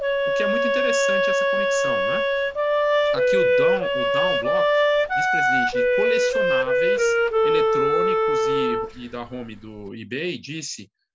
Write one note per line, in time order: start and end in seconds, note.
0.00 2.53 C#5
2.54 3.16 D5
3.16 3.79 B4
3.80 4.43 C#5
4.43 5.06 D5
5.09 5.72 F#5
5.72 6.32 B4
6.32 6.63 C5
6.66 6.97 B4
6.97 7.29 A#4
7.31 8.89 A4